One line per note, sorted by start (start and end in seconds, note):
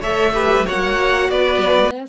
0.00 0.64 A3
0.00 0.33 A4
0.00 0.32 C#5
0.00 0.66 E5
0.33 0.65 G4
0.33 0.66 B4
0.65 1.29 A#3
0.65 1.91 F#4
0.65 1.30 C#5
0.65 1.30 F#5
1.29 1.91 B3
1.29 1.91 B4
1.29 1.91 D5